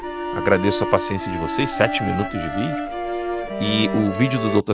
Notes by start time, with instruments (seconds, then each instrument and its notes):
0.00 cello D4, viola F4, violin D5, flute A#5
1.13 cello C#4, viola E4, violin E5, flute A5
1.71 viola D4, flute G5
2.01 viola C#4
2.32 viola D4, cello D4, flute F5
2.87 cello A#3, viola F4, violin D5
3.46 cello G3, viola A#4, flute E5
4.05 cello A3, viola A4, violin C#5
4.33 viola G4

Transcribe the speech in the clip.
Agradeço a paciência de vocês, sete minutos de vídeo. E o vídeo do Dr.